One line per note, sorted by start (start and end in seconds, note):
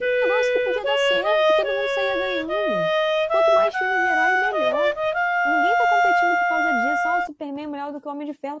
0.00 0.82 B4
0.83 1.23 C#5
1.23 1.63 D#5
1.63 2.45 C#5
2.48 3.29 D#5
3.29 3.70 E5
3.72 4.52 F#5
4.52 4.72 D#5
4.72 4.93 D5
4.95 5.13 D#5
5.13 7.27 F5